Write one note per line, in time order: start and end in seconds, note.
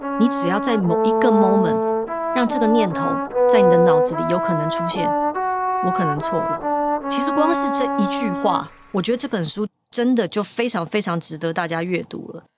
0.00 0.82 C#4
0.85 2.07 A3
2.07 2.48 E4
2.48 2.89 D4
2.89 3.30 C#4
3.31 4.11 B3
4.11 4.94 E4
4.95 5.34 D4
5.34 6.16 F#4
6.19 6.60 E4
6.60 7.01 D4
7.01 8.65 C#4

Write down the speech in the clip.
你只要在某一个 moment 让这个念头在你的脑子里有可能出现，我可能错了。其实光是这一句话，我觉得这本书真的就非常非常值得大家阅读了。